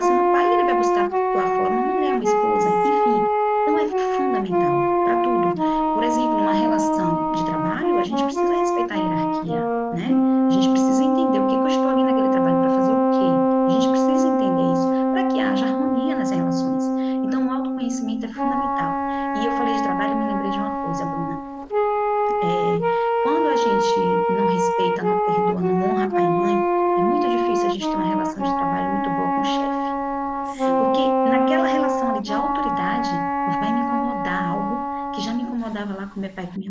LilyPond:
\new Staff \with { instrumentName = "saxophone" } { \time 4/4 \tempo 4 = 54 f'4 fis'4 gis'4. fis'8 | f'4 dis'2 f'16 cis'16 f'8 | dis'8 ais8 c'2.~ | c'1~ |
c'8 cis'2. gis'8~ | gis'8 ais'2 gis'8 fis'8 f'8~ | f'4 dis'8 cis'2 c'8~ | c'4 cis'2. | }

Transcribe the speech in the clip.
sendo pai e ele vai buscar lá fora uma mulher, uma esposa, enfim. Então é fundamental para tudo. Por exemplo, uma relação de trabalho, a gente precisa respeitar a hierarquia, né? A gente precisa entender o que, que eu estou ali naquele trabalho para fazer o quê. A gente precisa entender isso para que haja harmonia nas relações. Então, o autoconhecimento é fundamental. E eu falei de trabalho, me lembrei de uma coisa, Bruna. É, quando a gente não respeita, não perdoa, não honra pai e mãe, é muito difícil a gente ter uma relação de trabalho muito boa com o chefe. Sim. Porque naquela relação ali de autoridade vai me incomodar algo que já me incomodava lá com meu pai e com minha